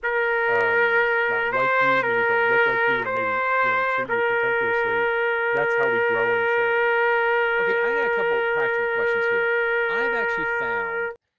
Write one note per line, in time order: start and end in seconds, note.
0.03 1.52 A#4
1.52 2.02 C5
2.02 3.04 A#4
3.05 4.06 C5
4.09 11.16 A#4